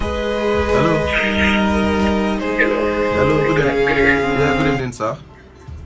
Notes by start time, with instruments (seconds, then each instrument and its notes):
0.00 cello G#3, viola G#4, violin B4 D#5
1.17 cello G3, viola D#4, violin A#4
2.40 cello G#3, violin G#4 C5
3.60 cello C#3, viola C#4, violin F5
4.21 viola C4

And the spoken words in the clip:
Hello. Hello. Hello, good evening. Good evening. Yeah, good evening, sir.